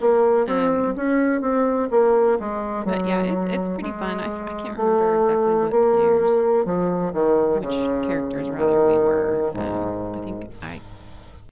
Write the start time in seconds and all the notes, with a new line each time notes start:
0.00 A#3
0.46 C4
0.96 C#4
1.41 C4
1.90 A#3
2.39 G#3
2.84 F#3
3.81 G#3
4.76 A3
5.71 A#3
6.65 F3
7.13 D#3
7.61 C#3
8.57 D#3
9.53 G#2